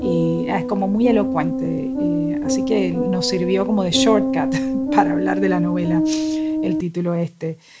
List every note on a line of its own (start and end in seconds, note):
0.00 0.97 B3
1.02 1.94 C4
1.94 2.43 D4
2.44 2.92 C4
2.93 3.90 B3
3.92 4.86 C4
4.86 5.82 D4
5.83 6.80 D#4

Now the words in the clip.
Eh, es como muy elocuente. Eh, así que nos sirvió como de shortcut para hablar de la novela, el título este.